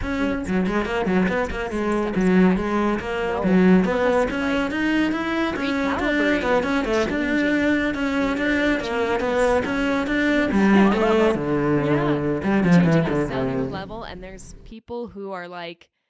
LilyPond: \new Staff \with { instrumentName = "cello" } { \time 4/4 \tempo 4 = 140 cis'4 fis8 gis8 ais8 fis8 b8 ais8 | gis4 fis4 gis4 ais4 | fis4 b4 cis'4 dis'4 | e'4 cis'4 d'4 b8 cis'8 |
a8 d'2 cis'4 d'8~ | d'8 ais4 b4 cis'4 d'8~ | d'8 g4 a4 d4.~ | d4 g8 f8 e8 d8 c4 | }